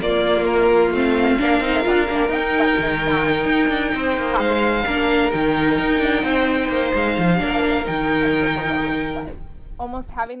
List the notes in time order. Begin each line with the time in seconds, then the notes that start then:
0.00 A#3 F4 D5
0.44 A#4
0.90 A3 C4 F5
1.38 A#3 D4 A#4
1.59 C4 D#4
1.82 D4 F4
2.08 A#3 D4
2.28 D#4 G5
2.78 D#3
3.45 D#4
3.68 D4
3.94 C4 C5
4.16 A#3
4.38 G#3 F5
4.85 A#3 D4 A#4
5.31 D#3 D#4 G5
5.78 D#4
5.99 D4
6.22 C4 C5
6.68 A#3
6.94 G#3 F5
7.17 F3
7.37 A#3 D4 A#4
7.85 D#3 D#4 G5